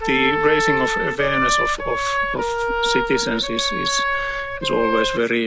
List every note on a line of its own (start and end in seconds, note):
0.00 1.18 A4
1.18 1.77 D5
1.78 2.37 C#5
2.37 3.41 A#4
3.42 4.60 C#5
4.60 5.20 C5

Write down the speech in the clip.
the raising of awareness of, of, of citizens is, is is always very